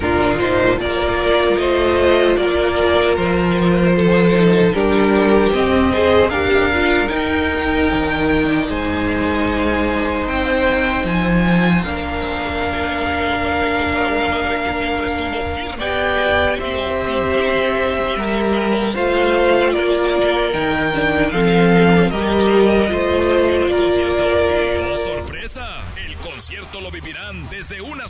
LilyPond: <<
  \new Staff \with { instrumentName = "violin" } { \time 4/4 \tempo 4 = 76 ais'8 c''8 d''4 dis''4 d''4 | c''2 ais'4 dis''4 | f''4 g''2 gis''4~ | gis''4 g''4 gis''4 f''4~ |
f''1 | g''4 e''2. | f''4 d''4 g''4 f''4 | dis''2 d''2 | }
  \new Staff \with { instrumentName = "violin" } { \time 4/4 f'4 ais'4 c''4 ais'4~ | ais'4 a'4 g'4. c''8 | ais'2. c''4~ | c''2. ais'4~ |
ais'1 | d''4 c''2 ais'4 | c''4 ais'2 a'4 | ais'4 c''4 ais'2 | }
  \new Staff \with { instrumentName = "viola" } { \time 4/4 d'8 dis'8 f'2.~ | f'4. dis'8 d'4 c'8 gis'8 | g'8 f'8 dis'2.~ | dis'2. d'4~ |
d'1 | g'1 | f'2 dis'8 d'8 c'4 | g'4 f'2. | }
  \new Staff \with { instrumentName = "cello" } { \time 4/4 ais,4 ais4 a4 ais4 | f2 g4 c'4 | d'4 dis'4 dis4 gis4~ | gis4 c'4 f4 ais4~ |
ais1 | b4 c'2 g4 | a4 ais4 dis4 f4 | g4 a4 ais2 | }
>>